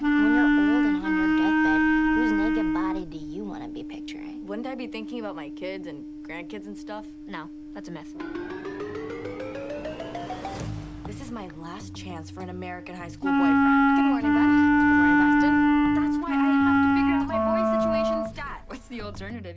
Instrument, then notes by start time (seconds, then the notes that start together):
clarinet
0.00 D4
1.01 D#4
3.02 D4
13.22 C#4
14.20 D4
16.27 C#4
17.28 A3